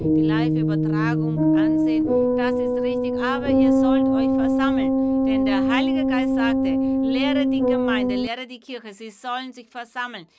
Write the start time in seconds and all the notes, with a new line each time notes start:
0.00 D#3
1.36 D#4
2.07 B3
3.46 C4
7.59 B3